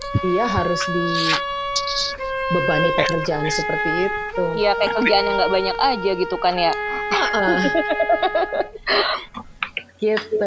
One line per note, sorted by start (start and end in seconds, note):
0.00 2.18 C#5
2.18 3.27 C5
3.29 4.33 G#4
4.33 6.52 A#4
6.55 8.73 G#4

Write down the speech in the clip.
dia harus dibebani pekerjaan seperti itu Iya kayak kerjaan yang nggak banyak aja gitu kan ya. Heeh. gitu